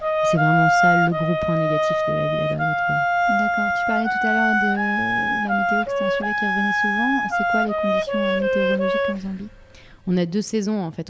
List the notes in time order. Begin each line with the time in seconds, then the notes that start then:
0.00 D#5
0.36 F5
1.10 D#5
2.57 F5
4.04 F#5
4.76 G#5
5.48 F5
5.86 C#5
6.21 G#5
7.30 F5
7.67 D#5
8.07 C#5
8.40 C5
8.78 C#5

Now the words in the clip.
C'est vraiment ça le gros point négatif de la vie là-bas, je trouve. D'accord. Tu parlais tout à l'heure de la météo, que c'était un sujet qui revenait souvent. C'est quoi les conditions euh, météorologiques en Zambie? On a deux saisons en fait.